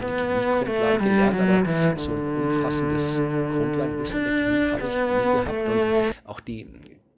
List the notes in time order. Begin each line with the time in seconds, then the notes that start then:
0.00 B3
0.66 A3
0.99 G3
1.32 F#3
1.65 E3
1.96 D3
4.11 D4
4.80 B3
5.46 A3